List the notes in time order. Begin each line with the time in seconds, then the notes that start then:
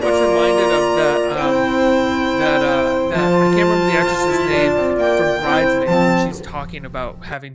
0.00 A#3 F4 D5 A#5
1.33 C4 E4 C5 G5
3.12 F3 F4 A5
4.05 F4
4.28 E4
4.51 D4 D5
4.76 C4
4.97 A#3 G5
5.41 C4 E4 C5
5.86 F3 C4 A5